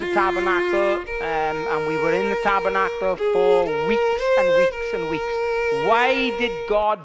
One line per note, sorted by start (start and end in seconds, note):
0.00 1.05 F4
1.06 3.16 A#4
3.18 3.66 G#4
3.66 4.19 A#4
4.19 4.71 C5
4.71 6.81 A#4